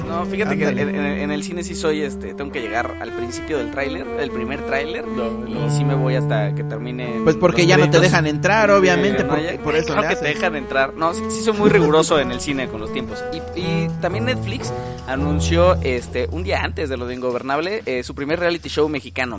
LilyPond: \new Staff \with { instrumentName = "double bass" } { \time 4/4 \tempo 4 = 119 g1~ | g4 e'4 f'8 e'8 d'8 c'8 | ais8 a8 ais4 a4 d4~ | d2 a4 d4~ |
d4 d'4 b4 ais4 | b8 a8 gis4 a4 e4 | fis4 gis8 a8 b4 e4 | a,4 b,4 e,2 | }